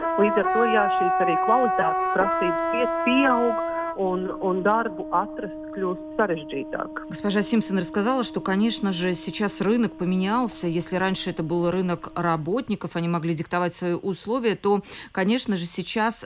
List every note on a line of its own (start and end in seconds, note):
0.00 0.43 E4
0.43 2.19 F#4
2.21 3.96 E4
3.96 12.75 D#4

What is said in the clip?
Līdz ar to jā, šīs arī kvalitātes prasības pieaug un, un darbu atrast кļūst sarežģītāk. Госпожа Симпсон рассказала, что, конечно же, сейчас рынок поменялся. Если раньше это был рынок работников, они могли диктовать свои условия, то, конечно же, сейчас